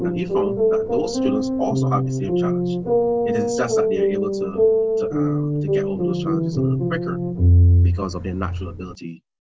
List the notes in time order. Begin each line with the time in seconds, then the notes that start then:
0.00 F3
0.29 G3
0.56 A3
0.89 A#3
1.13 C4
1.70 C3
2.27 F3
2.85 A#3
3.68 A3
3.95 G3
4.55 A3
5.10 D3
5.67 G3
5.98 F3
6.24 E3
6.55 C3
6.79 F3
7.37 F2